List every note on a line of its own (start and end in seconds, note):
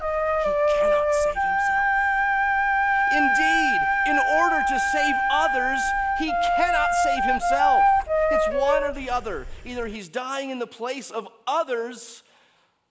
0.00 0.43 D#5
0.43 1.33 D5
1.34 6.27 G5
6.27 7.15 F5
7.15 7.38 G5
7.40 7.58 F5
7.58 8.03 G5
8.06 8.50 D#5
8.50 8.95 C#5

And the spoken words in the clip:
he cannot save himself. Indeed, in order to save others, he cannot save himself. It's one or the other. Either he's dying in the place of others